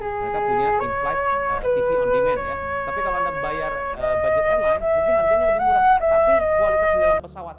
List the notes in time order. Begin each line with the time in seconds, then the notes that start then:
0.00 G#4
0.79 C#5
1.63 B4
2.36 C#5
3.99 D#5
4.80 E5
5.59 F#5
6.00 E5
6.39 D#5